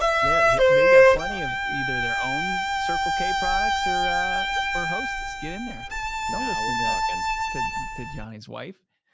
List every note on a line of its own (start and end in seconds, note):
0.00 0.58 E5
0.58 1.17 C5
1.19 5.89 G5
5.89 8.25 A5